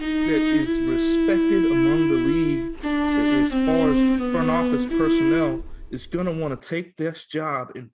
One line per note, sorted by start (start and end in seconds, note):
0.00 0.65 D#4
0.65 2.75 E4
2.83 3.50 D4
3.50 4.18 C4
4.18 4.88 B3
4.90 5.60 E4